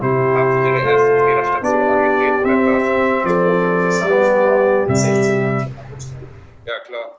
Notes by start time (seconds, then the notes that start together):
0.00 C3 E4 G4 C5
0.82 A3 F4 A4
1.61 B3 D4 G4 D5
2.43 C4 E5
3.23 F3 A4 D5
4.02 G3 B3 G4
4.86 C3 G3 E5